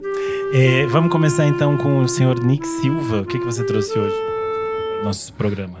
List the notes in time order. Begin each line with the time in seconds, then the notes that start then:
0.00 G4
0.62 F4
2.56 E4
3.24 F4
3.55 G4
3.87 A4